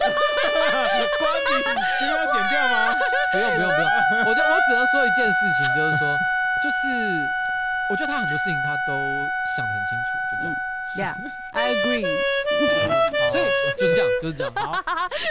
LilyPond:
\new Staff \with { instrumentName = "clarinet" } { \time 4/4 \tempo 4 = 135 d''2. cis''4 | fis''1~ | fis''1~ | fis''1~ |
fis''1~ | fis''1~ | fis''2 d''4 cis''4 | d''4 e''8 d''8 cis''4 b'4 | }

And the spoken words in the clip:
瓜吉，这个要剪掉吗？不用不用不用，我就我只能说一件事情，就是说，就是我觉得他很多事情他都想得很清楚，就这样。Yeah，I agree。嗯，好啊 所以就是这样，就是这样。好，